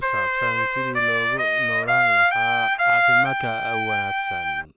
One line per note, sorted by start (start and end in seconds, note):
0.01 0.94 C5
0.94 1.38 D5
1.38 1.84 D#5
1.87 2.31 F5
2.31 2.77 G5
2.78 3.25 F5
3.25 4.64 G5